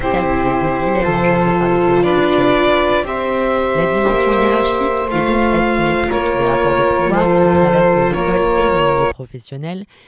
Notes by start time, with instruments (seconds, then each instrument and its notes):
0.00 double bass C4, viola E4, saxophone G4, violin C5
1.01 double bass F3, viola F4, saxophone A4
2.03 double bass D4, saxophone B4, violin D5
3.03 double bass C4, viola G4, saxophone C5, violin E5
4.08 double bass A#3
5.07 double bass A3, viola F4, violin F5
6.08 double bass A#3, saxophone A#4, violin C#5
7.09 double bass F3, saxophone A4, violin C5
8.12 double bass A#3, saxophone A#4, violin C#5